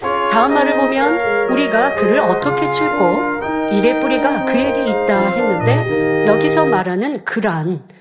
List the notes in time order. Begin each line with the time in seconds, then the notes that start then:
0.02 C#4 F4 G#4 C#5
0.48 C4 D#4 D#5
0.95 A#3 A#4 C#5 F5
1.24 G#3
1.46 F#3 D#5
1.95 G#3 G#4 C5
2.19 F#4
2.40 C#3 F4 G#4 F5
2.89 D4 A#4
3.41 D#4 G5
4.14 D4
4.37 C4 C5
4.64 A#3
4.86 G#3 F5
5.14 F3 D4
5.22 C4
5.35 A#3 D4
5.60 A#2 A#4 D#5
5.72 G#4
5.82 D#3 A#3 G4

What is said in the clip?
다음 말을 보면 우리가 그를 어떻게 칠고 일의 뿌리가 그에게 있다 했는데 여기서 말하는 그란